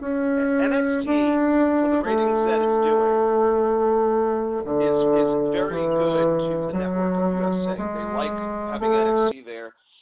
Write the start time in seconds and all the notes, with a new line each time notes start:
0.00 C#4
1.05 D4
2.04 A3
4.64 D3
5.69 E3
6.71 F#3
7.77 G#3
8.79 A3